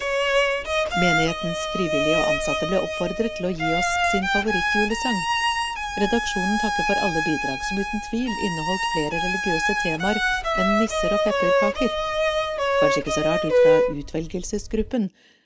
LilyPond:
\new Staff \with { instrumentName = "violin" } { \time 4/4 \tempo 4 = 138 cis''4. dis''8 f''4 dis''4~ | dis''1~ | dis''16 f''4. g''8 gis''4 ais''8.~ | ais''4~ ais''16 gis''2~ gis''8.~ |
gis''2. ais''4~ | ais''4 gis''2 fis''4 | e''4 dis''4 cis''4 dis''4~ | dis''4 cis''4 dis''4 b'4 | }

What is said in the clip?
Menighetens frivillige og ansatte ble oppfordret til å gi oss sin favorittjulesang. Redaksjonen takker for alle bidrag som uten tvil inneholdt flere religiøse temaer enn nisser og pepperkaker. Kanskje ikke så rart ut fra utvelgelsesgruppen,